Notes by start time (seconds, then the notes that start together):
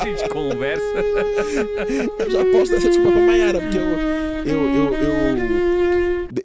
0.01 G#4
2.26 F#4
2.67 F4
3.57 D#4
4.47 C#4
4.91 D#4
5.37 F4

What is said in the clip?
a gente conversa". Eu já posso dar essa desculpa pra Mayara, porque eu. eu, eu, eu- de-